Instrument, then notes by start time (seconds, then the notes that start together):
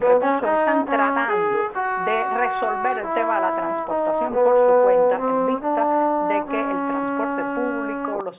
trombone
0.00 B3
0.20 C#4
0.43 D#4
0.87 C#4
1.27 G#4
1.74 F#4
3.03 E4
3.88 D#4
4.33 B3
5.17 C4
5.60 D4
6.46 C#4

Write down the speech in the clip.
recursos están tratando de resolver el tema de la transportación por su cuenta en vista de que el transporte público, los